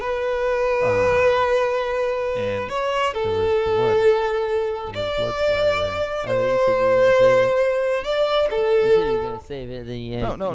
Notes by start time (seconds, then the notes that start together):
0.00 B4
2.68 C#5
3.13 A4
4.94 D5
6.26 C5
8.04 D5
8.50 A4